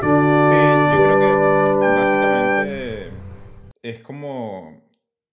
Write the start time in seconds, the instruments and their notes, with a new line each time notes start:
0.00 tuba D3, trombone D4, horn F#4, trumpet D5
0.92 tuba G3, horn B4
1.80 trumpet G5